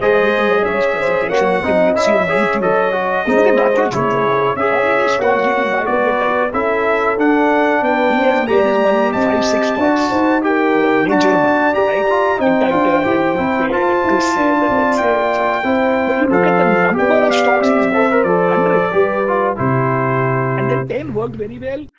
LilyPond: <<
  \new Staff \with { instrumentName = "trumpet" } { \time 4/4 \tempo 4 = 92 dis''4 e''4 fis''4 e''4 | dis''2 cis''4 e''4 | fis''4 d''4 e''4 fis''4 | g''4 ais''4 a''2 |
g''4 a''4 ais''4 g''4~ | g''4 a''2 g''4~ | g''4 f''4 g''8 f''8 e''4 | d''2 c''2 | }
  \new Staff \with { instrumentName = "horn" } { \time 4/4 c''4 cis''8 c''8 cis''8 dis''4 cis''8~ | cis''4 c''4 gis'4 cis''4~ | cis''4 b'4 a'2 | b'8 c''8 d''4 dis''4 d''8 c''8 |
ais'4 d''2 c''4~ | c''2 d''2 | c''2 d''4. c''8~ | c''4 b'4 g'2 | }
  \new Staff \with { instrumentName = "trombone" } { \time 4/4 gis'2 fis'8 dis'8 e'8 gis'8 | a'8 fis'8 dis'8 e'16 fis'16 e'4 gis'4 | fis'2 e'4 d'4~ | d'4 g'2 fis'4 |
g'4 fis'4 g'8 f'8 dis'8 f'8 | g'8 e'8 f'2. | e'4 a'4 g'4. a'16 ais'16 | a'4 g'8 f'8 e'2 | }
  \new Staff \with { instrumentName = "tuba" } { \time 4/4 gis4 cis'4 ais8 c'8 cis'4 | fis4 gis4 cis4 cis'4 | ais4 b4 cis'4 d'4 | b4 g4 c'4 d'8 dis'8~ |
dis'4 d'4 g'4 c'8 d'8 | e'8 c'8 f'8 e'8 d'8 c'8 ais4 | c'4 f4 b4 c'4 | f4 g4 c2 | }
>>